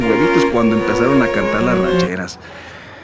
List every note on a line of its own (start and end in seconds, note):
0.00 0.78 A#3
0.00 0.52 C#4
0.00 0.51 F4
0.00 0.52 A#4
0.51 1.57 F4
0.51 1.82 A#4
0.51 2.08 C#5
0.78 1.04 B3
1.07 1.32 A#3
1.32 1.58 G#3
1.59 1.85 F#3
1.59 2.08 F#4
1.84 2.08 F3
1.84 2.08 C5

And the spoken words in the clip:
huevitos cuando empezaron a cantar las rancheras.